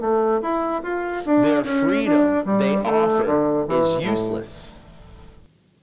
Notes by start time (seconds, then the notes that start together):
0.00 A3
0.42 E4
0.83 F4
1.25 D4
1.63 C#4
2.04 D4
2.45 G3
2.84 A3
3.25 D3
3.67 E3
4.01 A2